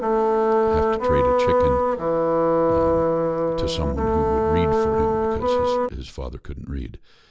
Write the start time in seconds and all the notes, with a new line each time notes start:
0.00 A3
0.99 B3
1.98 E3
3.95 A3
5.39 B3